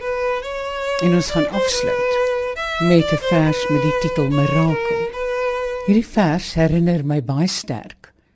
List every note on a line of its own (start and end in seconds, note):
0.00 0.42 B4
0.42 1.27 C#5
1.28 1.49 D5
1.52 1.71 C5
1.71 2.55 B4
2.55 2.98 E5
2.99 3.20 D5
3.21 3.42 C5
3.44 4.29 B4
4.31 4.67 C#5
4.67 5.10 A#4
5.13 5.98 B4